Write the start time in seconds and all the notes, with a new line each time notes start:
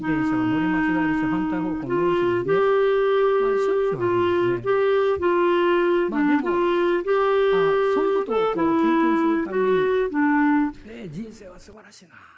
0.00 D#4
1.86 F4
2.45 G4
3.97 F4
4.63 G4
5.19 F4
6.11 D4
6.42 F4
7.04 G4
8.27 A4
8.55 E4
9.48 F#4
10.09 D4